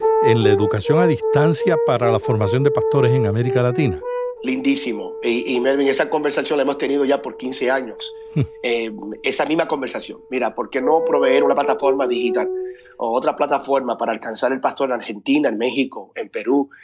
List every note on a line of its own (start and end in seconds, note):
0.01 0.41 A4
0.41 0.58 G4
0.58 0.78 A4
0.84 1.19 A#4
1.19 1.57 A4
1.57 1.97 A#4
2.01 2.21 G4
2.21 2.39 A4
2.39 2.57 A#4
2.57 3.37 A4
3.41 3.61 G4
3.61 4.01 F#4
4.01 4.36 B4
4.36 10.76 A4
10.79 11.59 B4
11.60 11.80 A4
11.81 12.00 G4
12.00 12.80 F#4